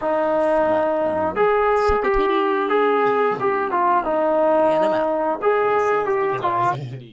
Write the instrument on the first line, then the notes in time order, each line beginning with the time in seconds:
trombone
0.01 D#4
1.35 G#4
2.03 G4
2.69 G#4
3.39 G4
3.71 F4
4.04 D#4
5.42 G#4
6.05 G4
6.42 F4